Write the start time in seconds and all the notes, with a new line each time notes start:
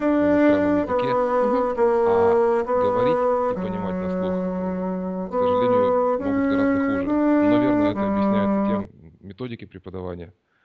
0.00 D4
0.87 B3
1.76 A#3
2.65 B3
3.55 F#3
5.30 B3
6.18 C#4
7.05 D4
7.94 G3